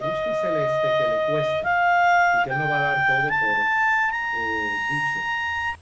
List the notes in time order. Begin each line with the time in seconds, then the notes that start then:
0.00 D#5
1.63 F5
2.48 G5
3.29 A5
4.11 A#5